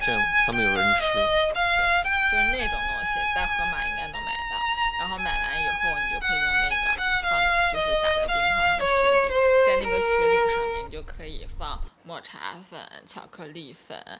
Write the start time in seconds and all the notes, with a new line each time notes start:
0.00 G#5
0.52 G5
0.75 F5
1.00 D#5
1.54 F5
2.04 G5
2.58 G#5
4.13 A#5
5.17 G#5
6.20 F#5
6.70 G#5
6.98 F#5
7.22 F5
7.74 D#5
8.28 F5
8.79 C#5
9.29 C5
9.83 A#4